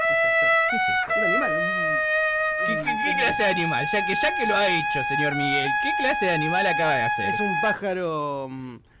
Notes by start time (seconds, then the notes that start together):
0.00 E5
0.69 F#5
1.09 E5
1.40 D#5
2.85 G#5
5.31 F#5
5.64 G#5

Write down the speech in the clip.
Viste, ahí está. ¿Qué es eso? Un animal. Un, ¿Qué, qué- qué clase de animal? Ya que, ya que lo ha hecho, señor Miguel, ¿qué clase de animal acaba de hacer? es un pájaro mm,